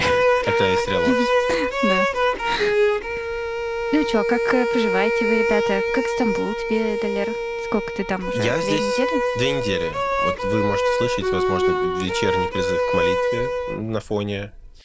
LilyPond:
\new Staff \with { instrumentName = "violin" } { \time 4/4 \tempo 4 = 139 b'4 ais'4 b'2 | cis''4 b'8 ais'8 gis'4 ais'4~ | ais'1~ | ais'1~ |
ais'2. b'4~ | b'2. cis''4 | b'2 fis'2 | ais'4 b'2. | }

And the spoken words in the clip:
Это из сериала «Офис». Да. Ну что, как э, поживаете вы, ребята? Как Стамбул тебе, Далер? Сколько ты там уже? Я Две здесь- недели? Две недели. Вот вы можете слышать, возможно, вечерний призыв к молитве на фоне.